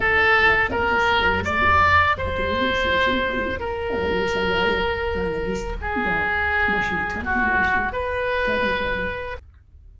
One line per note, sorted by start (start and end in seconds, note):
0.00 0.70 A4
0.71 1.43 A#4
1.44 2.16 D5
2.17 3.59 C5
3.59 5.76 A#4
5.81 7.24 G#4
7.24 7.92 F#4
7.92 9.36 B4